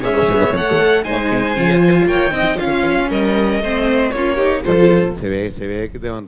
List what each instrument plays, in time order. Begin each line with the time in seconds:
0.00 cello C#4, viola G#4, violin C#5 E5
0.30 cello B3
0.54 cello A3, viola A4, violin F#5
1.03 cello G#3, viola D#4, violin C5 G#5
1.57 cello F3, viola F4
2.06 cello A#3, violin C#5 G5
2.30 cello C4, viola D#4, violin D#5
2.58 cello C#4, viola C#4, violin F4 F5
3.09 cello G3, violin A#4 D#5
3.59 cello A3, viola C4, violin C5
4.10 cello A#3, viola C#4, violin F4 C#5
4.35 viola D#4, violin G4
4.63 cello F3, viola F4, violin A4 C5